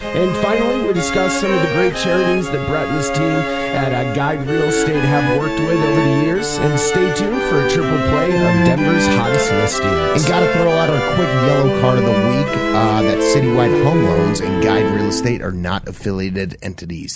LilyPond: <<
  \new Staff \with { instrumentName = "violin" } { \time 4/4 \tempo 4 = 125 dis''2 f''4 g''4 | gis''4 f''2.~ | f''4~ f''16 fis''4 gis''4 a''8.~ | a''4~ a''16 fis''2 g''8.~ |
g''16 e''4 a''4 g''4 f''8.~ | f''16 e''4 f''4 g''8 f''8 e''8.~ | e''16 d''4.~ d''16 e''4 d''8 c''8 | b'2 a'2 | }
  \new Staff \with { instrumentName = "violin" } { \time 4/4 c''2 cis''2 | dis''4 cis''2.~ | cis''4~ cis''16 a'4 b'4 cis''8.~ | cis''4~ cis''16 a'2 g'8.~ |
g'8. c''4. b'4 c''8 d''16~ | d''16 e''8 d''8 c''4 d''4. c''16~ | c''16 b'2~ b'8. a'4~ | a'4 gis'4 e'2 | }
  \new Staff \with { instrumentName = "viola" } { \time 4/4 gis'2. ais'4 | gis'1~ | gis'4~ gis'16 fis'8 e'8 d'4 e'8.~ | e'4~ e'16 d'2~ d'8.~ |
d'16 c'4 f'8 e'8 d'4 a'8.~ | a'16 g'4 a'4 g'4.~ g'16~ | g'2 e'2 | f'4 e'8 d'8 c'2 | }
  \new Staff \with { instrumentName = "cello" } { \time 4/4 gis2 cis'4 c'8 ais8 | c'4 cis'2.~ | cis'4~ cis'16 d'8 cis'8 b4 a8.~ | a4~ a16 d4 d'4 b8.~ |
b16 c'4 f4 g4 a8 b16~ | b16 c'8 b8 a4 b4 c'8.~ | c'16 g4.~ g16 gis4 a4 | d4 e4 a,2 | }
>>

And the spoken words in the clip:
And finally, we discuss some of the great charities that Brett and his team at uh, Guide Real Estate have worked with over the years. And stay tuned for a triple play of Denver's hottest listings. And got to throw out our quick yellow card of the week uh, that Citywide Home Loans and Guide Real Estate are not affiliated entities.